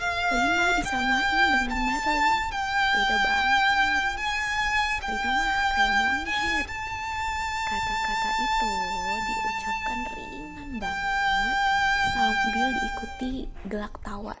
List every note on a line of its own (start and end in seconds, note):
0.00 0.83 F5
0.84 1.67 G5
1.69 2.51 A5
2.51 4.17 G5
4.17 5.00 G#5
5.02 6.25 G5
6.25 6.67 G#5
6.67 10.80 A5
10.80 13.30 G5